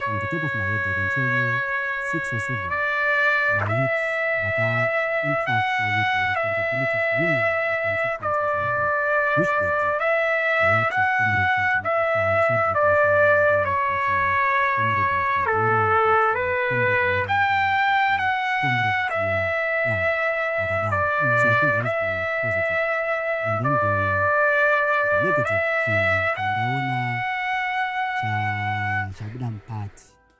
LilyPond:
\new Staff \with { instrumentName = "trumpet" } { \time 4/4 \tempo 4 = 66 cis''2. d''4 | e''2 fis''4 e''4~ | e''4 d''2 e''4 | fis''4 e''4 d''4 cis''4~ |
cis''4 a'4 b'4 g''4 | fis''4 e''2 d''4 | e''2 d''2 | e''4 fis''2. | }